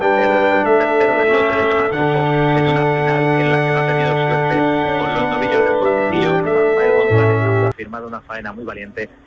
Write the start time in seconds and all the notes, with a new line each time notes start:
0.00 G3 D4 B4 G5
0.64 A3 A4 E5
1.27 C#4
1.91 D3 D4 F#5
4.51 D4
4.84 C#4
5.17 B3 B4
5.49 A3
5.81 G3 E5
6.09 E3 G4 F#5
6.25 G5
6.43 A3 A4 E5
6.79 B3
7.09 A2 C#4
7.41 G4